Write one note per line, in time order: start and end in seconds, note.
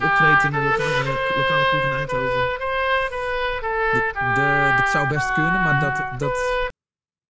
0.00 0.51 G4
0.52 0.78 A4
0.78 1.04 B4
1.05 2.08 C5
2.08 2.59 B4
2.59 3.10 C5
3.10 3.61 B4
3.61 4.13 A4
4.14 5.13 G4
5.13 6.17 F#4
6.21 6.70 B4